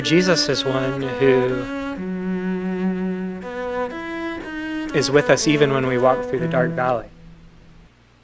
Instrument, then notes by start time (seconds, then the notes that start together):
cello
0.00 D4
0.51 C#4
1.01 B3
1.49 C#4
1.96 F#3
3.41 B3
3.90 E4
4.43 D#4
4.89 C#4
5.15 B3
5.40 A3
5.83 B3
6.38 E3